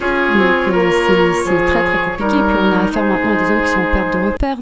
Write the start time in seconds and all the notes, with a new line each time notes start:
0.00 C#4 F4 G#4 C#5
0.37 C4
0.71 A#3 A#4
1.44 F3 G#4
2.19 G3 D#4 A#4
2.91 G#3 G#4 C5